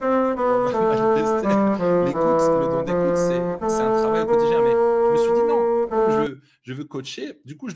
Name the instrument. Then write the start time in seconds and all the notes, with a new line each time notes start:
bassoon
0.01 C4
0.36 B3
0.71 A3
1.43 G3
1.78 F3
2.12 E3
2.86 F3
3.60 A3
4.26 A#3
5.89 A3